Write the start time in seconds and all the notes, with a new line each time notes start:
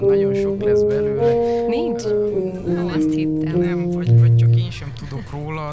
0.00 G3
0.59 G#3
1.17 A#3
2.03 G#3
2.33 F#3
2.66 F3
2.90 D#3
3.52 F3
4.05 A#2